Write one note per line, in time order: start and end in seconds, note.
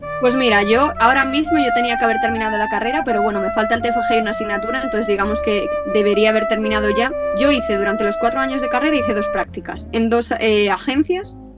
0.01 0.94 D5
0.94 1.42 E5
1.45 1.88 F5
1.88 2.34 G5
2.34 2.82 A5
2.82 3.06 G5
3.07 3.31 F5
3.31 3.79 E5
3.79 4.23 F5
4.23 5.18 E5
5.18 6.12 D5
6.12 6.60 E5
6.61 7.09 C5
7.09 7.56 D5
7.56 8.50 E5
8.50 9.43 D5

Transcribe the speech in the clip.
Pues mira, yo ahora mismo yo tenía que haber terminado la carrera, pero bueno, me falta el TFG y una asignatura, entonces digamos que debería haber terminado ya. Yo hice durante los cuatro años de carrera, hice dos prácticas en dos eh, agencias,